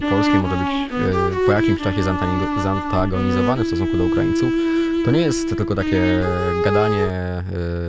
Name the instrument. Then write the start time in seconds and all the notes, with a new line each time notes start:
viola
0.01 D4
0.43 C#4
0.90 B3
1.12 G4
1.32 F#4
1.57 E4
1.78 D4
3.14 B3
3.56 E4
5.78 D#4
6.22 G#4